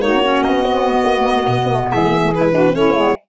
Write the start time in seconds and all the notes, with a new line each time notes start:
0.00 A#3 D#4 F#4 C#5
0.22 C#4
0.42 B3 D#5
0.66 B3
1.46 B2
1.90 E3 G#4 E5
2.33 E4 B4
2.51 D4 F#4
2.72 A3 C#4 E4 C#5
2.94 G#3 B3